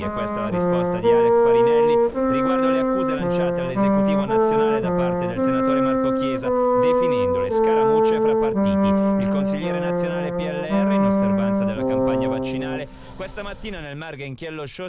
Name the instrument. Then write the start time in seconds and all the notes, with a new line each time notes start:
bassoon
0.00 G#3
0.50 F3
1.02 A#3
2.13 C4
3.19 F3
3.74 G3
4.26 A3
4.81 F3
5.34 C4
6.41 B3
7.48 A3
8.52 G3
9.59 F3
10.68 G3
11.74 C3